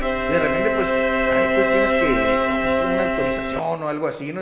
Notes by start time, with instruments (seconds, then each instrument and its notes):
0.00 cello C4, viola G4, violin C5 E5